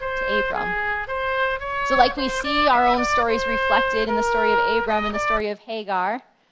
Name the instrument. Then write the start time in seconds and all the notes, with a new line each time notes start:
oboe
0.00 C5
0.54 G#4
1.07 C5
1.59 C#5
2.16 C5
2.43 D5
2.71 E5
2.97 D5
3.27 C5
4.07 A#4
4.88 D#5
5.13 D5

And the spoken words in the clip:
to Abram. So, like we see our own stories reflected in the story of Abram and the story of Hagar,